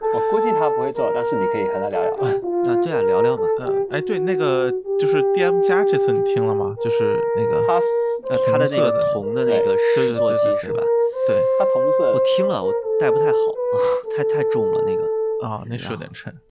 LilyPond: \new Staff \with { instrumentName = "horn" } { \time 4/4 \tempo 4 = 124 a'2 ais'2 | a'8 g'8 f'4 ais'4 a'8 g'8 | fis'2 g'2~ | g'2 ais'2~ |
ais'4 c''4 d''4 ais'4~ | ais'4 d''4 ais'4 c''4~ | c''2 ais'8 a'4. | b'4 a'2. | }